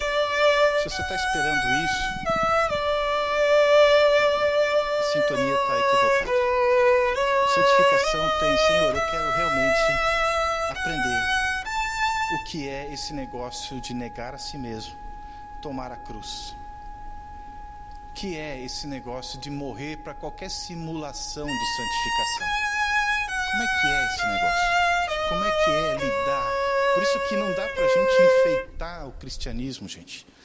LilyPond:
\new Staff \with { instrumentName = "violin" } { \time 4/4 \tempo 4 = 67 d''4 fis''4. e''8 d''4~ | d''2 cis''4 b'4 | cis''4 dis''4 e''2 | fis''4 a''4 gis''2~ |
gis''1~ | gis''1 | ais''4 gis''4 fis''4 f''4 | dis''4 cis''2 c''4 | }